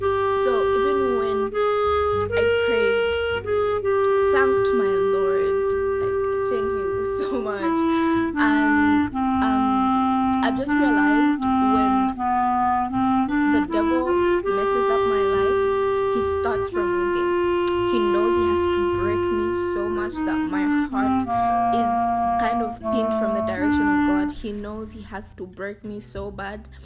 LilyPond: \new Staff \with { instrumentName = "clarinet" } { \time 4/4 \tempo 4 = 79 g'2 gis'4 ais'4~ | ais'8 gis'8 g'2.~ | g'2 e'4 d'4 | c'2 d'4 c'4 |
b4 c'8 d'8 e'8 f'8 g'4~ | g'2 f'2~ | f'2~ f'8 dis'8 d'8 c'8 | ais2 a4 d'4 | }